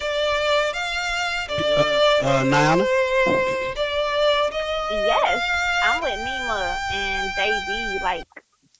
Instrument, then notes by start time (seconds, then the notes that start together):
violin
0.00 D5
0.73 F5
1.48 D5
2.25 C5
3.75 D5
4.51 D#5
5.25 F5
6.01 G5